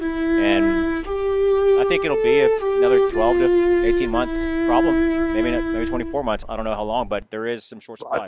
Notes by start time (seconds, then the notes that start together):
0.00 E4
1.05 G4
2.08 A4
2.59 G4
3.11 F4
4.12 E4